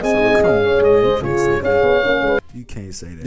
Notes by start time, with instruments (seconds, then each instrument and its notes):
0.00 tuba C4, horn G#4 D#5, oboe G#5
0.43 tuba C#4, oboe F5
0.63 horn C#5
0.80 tuba G#3, oboe D#5
1.02 horn C5
1.20 tuba C#3, horn F4 G#4, oboe C#5
1.60 tuba C#4, horn G#4 C#5, oboe F5
1.82 tuba B3
2.02 tuba A#3, horn C#4
2.21 tuba G#3, horn B4